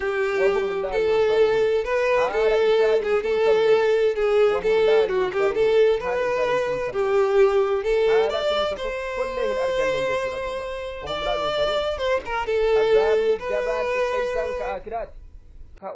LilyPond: \new Staff \with { instrumentName = "violin" } { \time 4/4 \tempo 4 = 130 g'2 a'2 | b'4 a'4. gis'8 a'4~ | a'4 gis'4 a'4 fis'8 g'8 | a'4 b'2 g'4~ |
g'4 a'4 d''4 c''4~ | c''1 | d''2 c''8 ais'8 a'4~ | a'4 b'2. | }